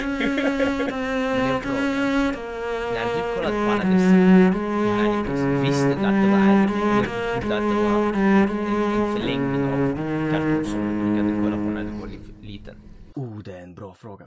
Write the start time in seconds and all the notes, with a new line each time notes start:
0.00 C#4
0.89 C4
1.63 C#4
2.33 A#3
3.45 G#3
3.82 F#3
4.52 G#3
5.26 C#3
5.96 G3
6.68 G#3
7.05 A#3
7.42 G#3
8.14 G3
8.47 G#3
9.24 C#3
9.95 D#3
10.64 G#2